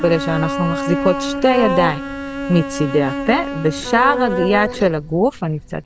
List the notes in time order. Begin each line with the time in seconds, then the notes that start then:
0.00 C#4
1.43 C4
1.90 C#4
3.84 B3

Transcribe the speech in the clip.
כדי שאנחנו מחזיקות שתי ידיים מצידי הפה ושאר היד של הגוף אני קצת